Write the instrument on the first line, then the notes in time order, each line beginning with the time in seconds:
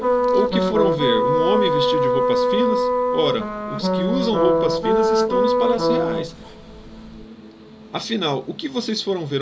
bassoon
0.00 B3
0.51 F#3
0.72 E3
0.96 B3
3.38 G#3
3.81 F#3
4.31 E3
4.82 A3
5.28 B3
5.76 E3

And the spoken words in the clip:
ou que foram ver um homem vestido de roupas finas? Ora, os que usam roupas finas estão nos palácios reais. Afinal, o que vocês foram ver?